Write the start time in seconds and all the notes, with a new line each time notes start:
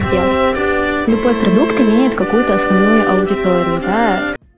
0.00 C4 G4 E5
0.54 B3 D4 D5
1.05 E4 A4 C5
1.11 A3
2.18 B3 D4 G4 D5
3.25 C4 E5
3.80 D4 F5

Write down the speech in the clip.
сделать. Любой продукт имеет какую-то основную аудиторию, да,